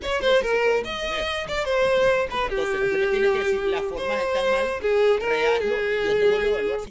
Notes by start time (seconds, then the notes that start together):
0.02 C#5
0.21 C5
0.41 A#4
0.84 D#5
1.48 D5
1.64 C5
2.30 B4
2.49 G4
3.97 C5
4.81 G#4
5.20 A#4
5.60 G#4